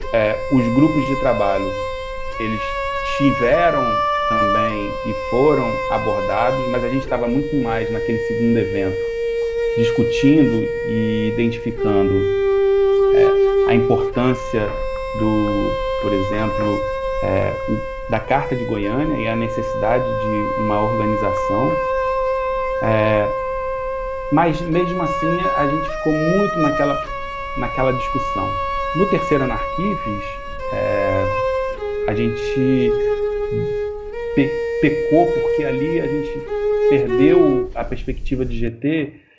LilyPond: \new Staff \with { instrumentName = "viola" } { \time 4/4 \tempo 4 = 51 c''2 cis''4 d''4 | c''2 ais'2~ | ais'2 g'2 | c''2.~ c''8 b'8 |
c''1~ | c''4 cis''4 dis''4 cis''4~ | cis''2 c''4 gis'4~ | gis'4 ais'2 gis'8 fis'8 | }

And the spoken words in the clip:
é, os grupos de trabalho eles tiveram também e foram abordados, mas a gente estava muito mais naquele segundo evento discutindo e identificando é, a importância do, por exemplo, é, o, da Carta de Goiânia e a necessidade de uma organização. É, mas mesmo assim a gente ficou muito naquela, naquela discussão. No terceiro Anarquifes, é, a gente pe pecou porque ali a gente perdeu a perspectiva de GT